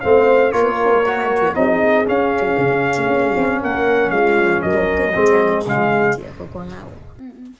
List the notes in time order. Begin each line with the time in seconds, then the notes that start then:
0.00 A3 C4 C5 F5
0.51 A#3 F4 A#4 C#5
1.06 F#4
1.54 C4 D#4 G#4 D#5
2.04 C#4 F5
2.57 C#3
3.07 C#4
3.36 C4
3.61 A#3 A#4 F#5
4.10 G#3 F4 F5
4.62 F#3 A#4 D#5
5.13 G#3 C4 G#4
5.66 C#3 G#3 F5